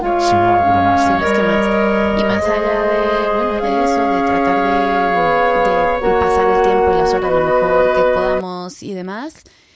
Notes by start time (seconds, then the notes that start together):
0.00 G#3 F4 C#5 F5
0.62 C#4
1.19 G3 A#4 D#5
2.39 G#3 G#4 C5
3.58 C#4 C#5 F5
5.14 B3
5.99 A#3 F#4 F#5
7.21 B3 B4 D#5